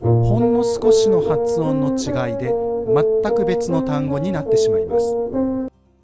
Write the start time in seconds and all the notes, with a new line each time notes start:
0.02 A#2
0.39 A#3
0.82 A3
1.24 A#3
1.63 C4
2.06 C#4
2.44 A#3
2.85 A3
3.27 A#3
3.69 C4
4.07 C#4
4.46 A3
4.90 A#3
5.32 C4